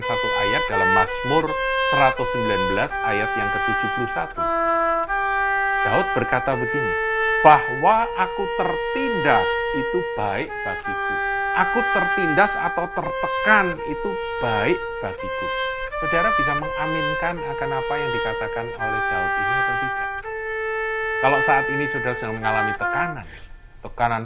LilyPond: \new Staff \with { instrumentName = "oboe" } { \time 4/4 \tempo 4 = 83 b'4 a'8 b'8 c''4 b'4 | g'2 e'4 g'4~ | g'4 a'2 ais'4~ | ais'2~ ais'8 gis'8 g'4~ |
g'2 c''4 ais'4~ | ais'4 c''4 d''4 c''4 | ais'2 g'2 | a'2. g'8 f'8 | }